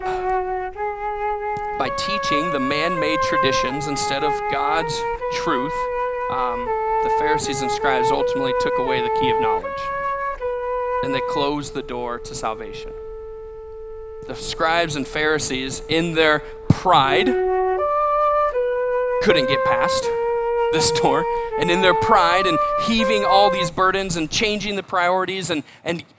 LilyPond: \new Staff \with { instrumentName = "flute" } { \time 4/4 \tempo 4 = 81 fis'4 gis'4. cis''4. | c''4 gis'4. ais'8 b'4~ | b'4 a'4 gis'8 a'8 b'4 | a'4 cis''4 b'4. a'8~ |
a'1~ | a'2. fis'4 | d''4 b'4 c''4 ais'4~ | ais'4 a'4 d''4 c''4 | }